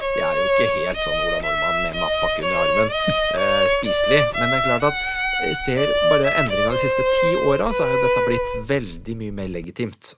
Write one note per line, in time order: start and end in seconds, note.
0.00 0.94 C#5
0.94 1.42 D#5
1.42 1.90 E5
1.93 2.41 D#5
2.41 2.89 C#5
2.89 3.36 D#5
3.36 3.84 C#5
3.84 4.32 D5
4.34 4.79 E5
4.79 5.75 F#5
5.76 6.24 D5
6.24 6.48 E5
6.49 6.69 D5
6.69 7.65 C5
7.68 8.64 B4